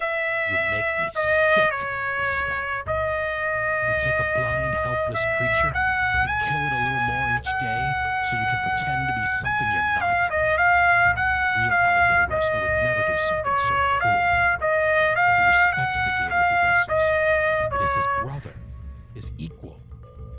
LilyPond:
\new Staff \with { instrumentName = "trumpet" } { \time 4/4 \tempo 4 = 105 e''2 dis''4 cis''4~ | cis''4 dis''2.~ | dis''4 e''4 fis''4 gis''4~ | gis''4 fis''2.~ |
fis''8 gis''4 f''8 dis''8 f''4 fis''8~ | fis''8 f''4 dis''2 cis''8~ | cis''8 f''4 dis''4 f''4 fis''8~ | fis''8 f''4 dis''4. cis''4 | }